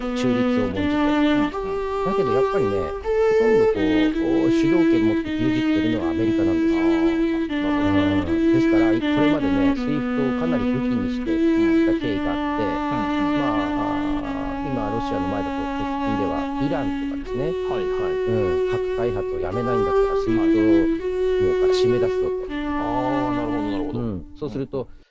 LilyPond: \new Staff \with { instrumentName = "viola" } { \time 4/4 \tempo 4 = 80 b4 d'4 g'2 | a'4 dis'8 e'4. dis'4 | e'2 d'4 e'4 | d'8 cis'8 b2 e'4 |
d'2. cis'4~ | cis'2. fis'4~ | fis'2 g'4 e'4 | fis'2 d'2 | }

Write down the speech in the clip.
中立を重んじて。うんうん。だけどやっぱりね、ほとんどこう、お主導権持って牛耳ってるのはアメリカなんですよ。ああ、あ、なるほど。ですから、いこれまでね、 SWIFTをかなり武器にしてうんきた経緯があって、うんうん。まあ、今、ロシアの前だと直近では、イランとかですね、はいはい。うん、核開発をやめないんだったら、 SWIFT もうから締め出すぞと。ああ、なるほど、なるほど。うん、そうすると、